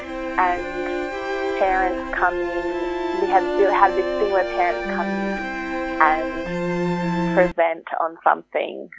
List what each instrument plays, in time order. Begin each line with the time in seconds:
0.00 cello C4, viola E4, violin G5
0.06 violin C5
0.59 cello D4, viola F4
1.11 cello E4, viola G4
1.64 cello C4, viola E4
2.16 cello F4, viola F4, violin A5
2.72 cello E4
3.25 cello D4, violin D5
3.79 cello C4
4.30 cello A#3, violin G5
4.83 cello G3
5.37 cello C4, viola E4, violin C5
6.45 cello F3, viola F4, violin A5
7.00 viola E4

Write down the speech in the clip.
and parents come in. We had we had this thing where parents come in and present on something.